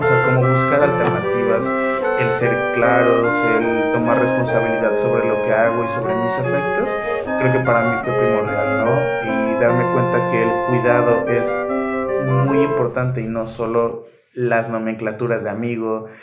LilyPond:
<<
  \new Staff \with { instrumentName = "trumpet" } { \time 4/4 \tempo 4 = 149 f''4 e''4 d''2 | e''4 fis''4 g''4 dis''4 | f''4 g''4 gis''4 g''4 | gis''2. ais''4 |
gis''4 dis''4 gis''4 f''4 | dis''4 f''4 g''4. gis''8 | a''1 | g''8 f''8 e''4 d''4 c''4 | }
  \new Staff \with { instrumentName = "horn" } { \time 4/4 c''2. b'4 | c''2 d''4 c''4 | ais'2 c''4 cis''4 | c''2 cis''2~ |
cis''4 c''8 cis''8 dis''4 cis''4 | c''4 cis''2 c''4~ | c''2. d''4~ | d''4. c''4 b'8 a'4 | }
  \new Staff \with { instrumentName = "trombone" } { \time 4/4 a'4 g'4 a'4 g'4~ | g'4 a'4 g'2 | f'4 dis'2.~ | dis'2 f'4 fis'4 |
gis'2 dis'4 f'8 fis'8 | gis'2 ais'4 e'4 | f'1 | g'2~ g'8 f'8 e'4 | }
  \new Staff \with { instrumentName = "tuba" } { \time 4/4 a8 b8 c'4 f4 g4 | c'4 b8 a8 b4 c'4 | d'4 dis'4 c'4 ais4 | gis2 cis'4 fis4 |
f8 fis8 gis8 ais8 c'4 cis'4 | gis4 cis'8 c'8 ais4 c'4 | f2 f'8 e'8 d'8 c'8 | b4 c'4 g4 a4 | }
>>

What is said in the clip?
O sea, como buscar alternativas, el ser claros, el tomar responsabilidad sobre lo que hago y sobre mis afectos, creo que para mí fue primordial, ¿no? Y darme cuenta que el cuidado es muy importante y no solo las nomenclaturas de amigo,